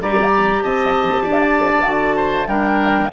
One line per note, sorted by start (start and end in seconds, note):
0.00 0.62 G3
0.00 1.83 G4
0.00 0.63 D5
0.00 0.62 A#5
0.62 1.26 C4
0.62 1.23 D#5
0.62 2.48 A5
1.23 1.87 D4
1.23 2.16 D5
1.83 2.47 D3
1.83 2.45 F#4
2.16 2.47 C5
2.47 3.09 G3
2.47 3.09 D4
2.47 3.09 A#4
2.47 3.09 G5